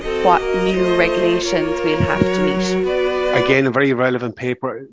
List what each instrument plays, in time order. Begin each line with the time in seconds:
0.00 cello C4, viola F#4, violin A4 D#5
0.37 cello A#3, violin A#4
0.73 cello A3, viola F4, violin C5
1.42 cello A#3, violin A#4 C#5
2.12 cello F#3, viola F#4
2.83 cello B3, violin B4 D5